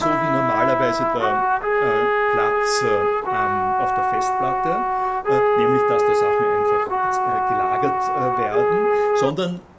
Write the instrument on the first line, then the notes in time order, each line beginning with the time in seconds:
trombone
0.00 E4
1.20 F#4
1.61 G#4
3.25 F#4
5.24 G#4
6.89 F#4
8.51 G#4